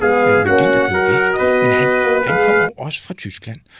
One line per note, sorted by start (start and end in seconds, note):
0.00 0.46 G#3
0.00 0.45 B3
0.00 0.44 G#4
0.00 0.45 F5
0.44 0.90 A#3
0.44 0.90 C#4
0.44 0.89 F#4
0.44 1.32 F#5
0.90 1.35 F#3
0.90 2.25 F#4
0.90 1.38 A#4
1.32 2.69 B4
1.32 2.23 D#5
1.40 2.03 B3
2.03 2.26 A#3
2.25 2.69 G#3
2.25 2.69 G#4
2.25 2.69 F5